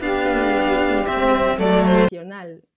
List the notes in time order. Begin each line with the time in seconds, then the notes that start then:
0.00 B3 D4 G4 F5
1.06 C4 E5
1.56 F#3 A3 A4 D5
1.85 C5